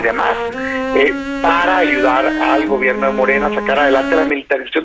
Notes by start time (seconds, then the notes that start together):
0.00 A#3
0.53 C4
1.06 C#4
1.62 D4
2.16 D#4
2.67 G#3
3.76 C#4